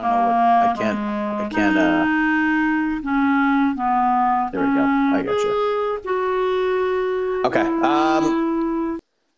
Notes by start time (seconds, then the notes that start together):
0.01 A#3
0.75 G#3
1.51 D#4
3.02 C#4
3.75 B3
4.52 C#4
5.24 G#4
6.04 F#4
7.49 E4